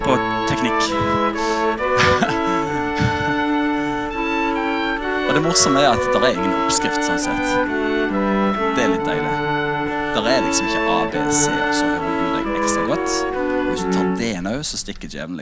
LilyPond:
<<
  \new Staff \with { instrumentName = "oboe" } { \time 4/4 \tempo 4 = 135 cis''4. d''8 e''4 cis''4 | d''4 e''4 fis''2~ | fis''4~ fis''16 a''4 g''4 fis''8.~ | fis''16 e''4 d''4 e''4 fis''8.~ |
fis''16 g''4 fis''4 e''4.~ e''16~ | e''16 fis''2~ fis''8. a''4~ | a''4 fis''2 e''4 | d''4 cis''4 b'4 a'4 | }
  \new Staff \with { instrumentName = "saxophone" } { \time 4/4 a'2 b'4 a'4 | b'4 a'2.~ | a'2.~ a'8. b'16~ | b'16 cis''4 b'4 a'4.~ a'16~ |
a'16 b'4 fis'4 b'4 a'8.~ | a'1 | cis''4 a'2. | b'4 fis'2. | }
  \new Staff \with { instrumentName = "clarinet" } { \time 4/4 e'1 | fis'4 e'4 d'2~ | d'4~ d'16 e'2 fis'8.~ | fis'2~ fis'16 e'4 d'8.~ |
d'2.~ d'16 cis'8.~ | cis'16 d'2~ d'8. e'4~ | e'4 d'2 e'4~ | e'2 d'4 cis'4 | }
  \new Staff \with { instrumentName = "cello" } { \time 4/4 a,4 a4 gis4 a4 | b4 cis'4 d'2~ | d'4~ d'16 cis'2 d'8.~ | d'16 ais4 b4 cis'4 d'8.~ |
d'16 b4 a4 g4 a8.~ | a16 d2 d'8. cis'4 | a4 d4 d'4 cis'4 | gis4 ais4 b4 fis4 | }
>>